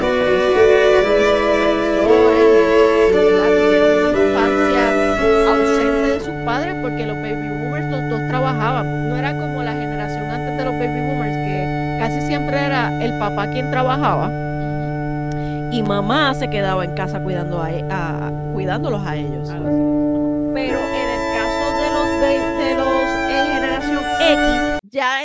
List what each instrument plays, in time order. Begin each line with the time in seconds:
0.00 tuba B3, cello F#4, viola B4, violin D5
0.54 tuba A3
1.00 tuba G#3, cello E4
2.04 tuba A3, viola A4, violin C#5
3.07 tuba F#3, cello D4, violin D5
4.12 tuba G3, viola B4, violin E5
5.16 tuba A3, cello C#4, viola A4
6.20 tuba D3, cello D4, violin F#5
19.63 tuba D4
20.67 tuba C#4, cello E4, violin A5
22.77 violin G5
23.78 tuba D4, cello D4, violin F#5